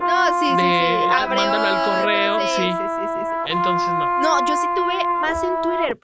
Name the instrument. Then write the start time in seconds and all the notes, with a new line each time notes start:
trombone
0.00 F4
1.21 E4
3.49 F4
5.28 E4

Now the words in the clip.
No, sí, de, sí, sí. Abre mándalo al correo, sí. sí, sí, sí. Entonces no. No, yo sí tuve más en Twitter.